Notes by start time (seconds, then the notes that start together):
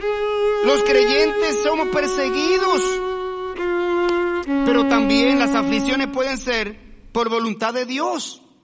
0.00 G#4
1.79 F#4
3.57 F4
4.45 C#4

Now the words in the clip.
Los creyentes somos perseguidos. Pero también las aflicciones pueden ser por voluntad de Dios.